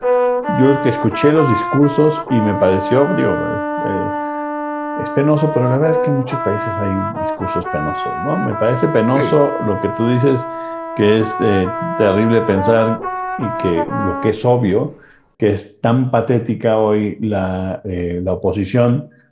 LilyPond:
\new Staff \with { instrumentName = "trombone" } { \time 4/4 \tempo 4 = 134 b4 d'4. e'8 f'4 | e'4 d'2.~ | d'1 | dis'4 b4 e'2 |
dis'8 e'8 fis'2 e'4~ | e'1~ | e'4 fis'4 e'2 | d'8 e'8 fis'4 e'8. d'16 cis'4 | }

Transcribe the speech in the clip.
yo que escuché los discursos y me pareció, digo, es penoso, pero la verdad es que en muchos países hay discursos penosos, ¿no? Me parece penoso lo que tú dices, que es eh, terrible pensar y que lo que es obvio, que es tan patética hoy la, eh, la oposición,